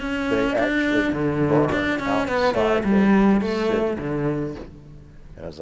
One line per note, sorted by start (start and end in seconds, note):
0.00 0.57 C#4
0.58 1.12 D4
1.12 1.69 D3
1.71 1.99 D4
1.99 2.27 C#4
2.27 2.54 B3
2.54 2.82 A3
2.84 3.40 G3
3.40 3.97 A3
3.98 4.55 D3